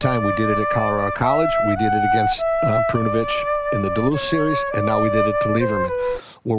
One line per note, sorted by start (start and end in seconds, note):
0.01 1.18 D5
1.20 1.75 E5
1.75 2.34 F#5
2.38 2.93 E5
2.93 4.10 D5
4.13 4.71 C#5
4.71 5.59 D5
5.59 5.87 C5
5.87 6.17 B4